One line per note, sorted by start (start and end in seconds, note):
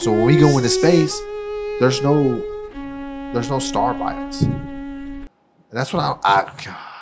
0.01 0.54 F4
0.54 1.08 F#4
1.08 2.71 G#4
2.72 5.27 C#4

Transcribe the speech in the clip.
So when we go into space, there's no there's no star by us. And that's what I, I